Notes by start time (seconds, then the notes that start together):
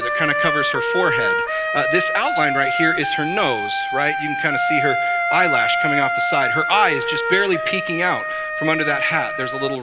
0.00 D5
0.74 A#4
1.46 D#5
2.24 F5
3.01 G5
4.49 F5
6.73 A#4
7.52 D#5